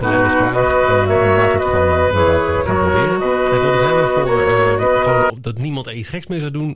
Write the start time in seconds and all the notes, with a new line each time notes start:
0.00 B2 D#4 F#4 B4
0.51 B3 F#4 B4 D#5
1.05 A#3 C#5 E5
1.58 B3 B4 D#5
2.12 E3 G#4 C#5
2.65 F#3 F#4 A#4
3.18 B2 B4 D#5
3.74 B3
4.25 A#3 C#5
4.78 B3 B4 D#5
5.05 A#4